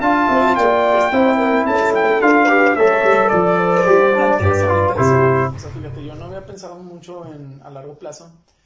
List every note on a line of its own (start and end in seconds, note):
0.00 0.28 D4
0.00 1.12 F4
0.00 0.28 F5
0.00 0.55 A5
0.28 0.57 C4
0.28 0.55 E5
0.55 1.11 A#3
0.55 1.11 D5
0.55 1.65 G5
1.11 1.66 C4
1.11 2.21 E4
1.11 1.37 C5
1.37 1.64 A#4
1.66 2.21 C#4
1.66 2.47 A4
1.66 1.93 A5
1.94 2.21 G5
2.21 2.76 D4
2.21 2.48 F4
2.21 2.75 F5
2.47 2.75 G4
2.47 2.75 B4
2.75 3.03 A3
2.75 3.85 A4
2.75 3.30 C#5
2.75 3.28 E5
3.03 3.31 G3
3.28 3.86 F3
3.28 4.93 D5
3.28 3.58 D5
3.58 4.40 C5
3.85 4.39 G3
3.85 4.13 G4
4.13 4.40 D4
4.39 4.94 G2
4.39 4.68 G4
4.39 4.96 B4
4.68 4.95 F4
4.96 5.53 C3
4.96 5.52 E4
4.96 5.51 G4
4.96 5.51 C5